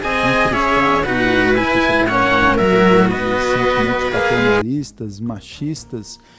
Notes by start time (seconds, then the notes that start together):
0.00 C4 G#4 D#5 G#5
0.51 C#4 C#5 E5
1.03 D#4 F#4 B4 F#5
1.52 E4 G#5
2.07 A#3 C#4 C#5 F#5
2.54 F#3 F#4 A#4 E5
3.09 B3 B4 D#5
4.12 A#3 G#4 F5
4.37 G#3